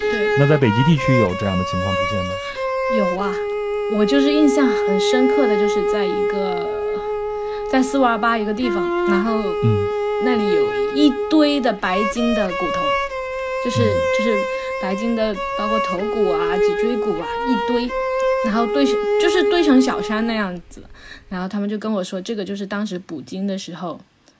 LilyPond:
\new Staff \with { instrumentName = "violin" } { \time 4/4 \tempo 4 = 94 gis'4 ais'8 c''8 cis''2 | c''4 gis'2.~ | gis'1~ | gis'4. f'4 gis'4.~ |
gis'2~ gis'8 cis''8 dis''8 cis''8~ | cis''8 c''2.~ c''8 | cis''4 gis'2 ais'4 | c''4 gis'2. | }